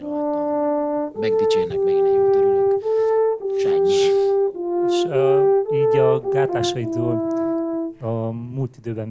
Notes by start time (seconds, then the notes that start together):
0.00 D4
1.14 A4
1.69 G4
2.81 A4
3.40 G4
4.54 F4
5.10 G4
5.64 A4
6.23 G4
6.48 F4
6.81 E4